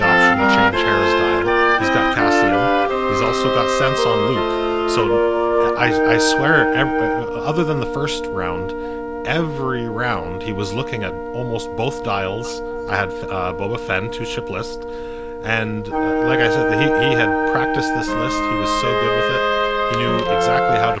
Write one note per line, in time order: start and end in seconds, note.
0.00 0.35 F3
0.00 0.72 C4
0.00 0.36 A4
0.00 0.72 F5
0.37 0.71 G3
0.37 0.72 A#4
0.71 1.42 A3
0.71 1.77 F4
0.71 1.44 C5
0.71 1.44 G#5
1.42 1.78 A#3
1.42 1.81 D5
1.42 2.17 G5
1.77 2.15 C4
1.77 2.13 E4
1.77 2.17 D#5
2.15 2.87 D4
2.15 2.50 F4
2.15 2.51 A4
2.15 2.89 F5
2.50 4.31 G4
2.50 2.87 B4
2.89 3.95 C4
2.89 5.05 C5
2.89 5.06 D#5
3.95 4.32 A#3
4.33 5.05 A3
4.33 5.77 F4
5.05 5.78 A#3
5.05 18.06 A#4
5.05 5.79 D5
5.77 7.23 D#3
5.77 7.20 D#4
5.77 7.21 G5
7.20 15.89 A#3
7.20 15.88 D4
7.20 15.89 F5
15.89 18.06 D#3
15.89 18.81 D#4
15.89 18.07 G5
18.06 20.06 G#3
18.06 20.95 C5
18.06 20.24 D#5
18.81 20.25 G#4
20.06 20.24 F#3
20.24 20.96 F3
20.24 20.97 A4
20.24 20.96 F5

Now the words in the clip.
option to change Hera's dial. He's got Cassian. He's also got sense on Luke. So I, I swear, ev- uh, uh, other than the first round, every round he was looking at almost both dials. I had uh, Boba Fenn, to ship list, and uh, like I said, he he had practiced this list. He was so good with it. He knew exactly how to